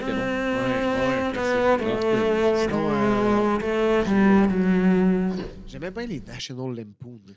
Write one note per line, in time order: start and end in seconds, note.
0.00 1.34 C4
1.35 1.79 B3
1.79 2.69 A3
2.70 3.60 G#3
3.61 4.05 A3
4.05 4.49 G3
4.49 5.38 F#3